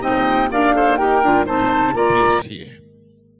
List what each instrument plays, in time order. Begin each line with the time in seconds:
0.00 bassoon C4, clarinet D#4, oboe D#5, flute G5
0.50 bassoon D4, clarinet A#4, oboe D5, flute F5
0.74 clarinet A4, oboe C5
0.96 bassoon D#4, clarinet G4, oboe A#4, flute G5
1.22 bassoon D4, clarinet F4
1.45 bassoon C4, clarinet D#4, oboe C5, flute A5
1.94 bassoon A#3, clarinet F4, oboe D5, flute A#5